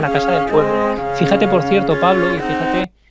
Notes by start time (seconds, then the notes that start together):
0.00 C#4 G#4 F5
0.48 G#3 C4 D#5
0.96 C#3 C#4 F5
1.90 C#4 F4 C#5
2.38 C4 D#4 F#5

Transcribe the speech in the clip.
la casa del pueblo. Fíjate, por cierto, Pablo, y fíjate